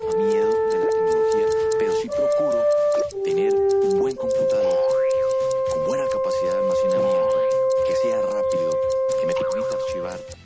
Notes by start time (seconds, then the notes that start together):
0.00 A4
2.08 D5
3.12 G4
4.16 C5